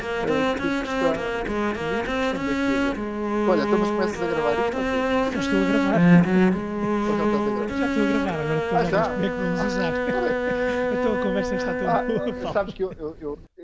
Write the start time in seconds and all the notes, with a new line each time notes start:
0.00 A#3
0.28 C4
0.58 C#4
0.85 C4
1.15 A#3
1.47 G#3
1.75 A#3
2.06 C4
2.35 C#4
2.95 G#3
4.14 A#3
4.72 C4
5.35 C#4
5.94 F3
6.24 F#3
6.52 G#3
7.68 C#4
8.29 A#3
8.90 B3